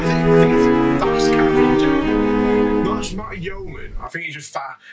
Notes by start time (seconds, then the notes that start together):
0.00 E3 B3 G#4
0.50 C#3 E4
1.01 D#3 A#3 D#4 G4
1.53 B3
1.82 C#4
2.03 G#2 B3 G#4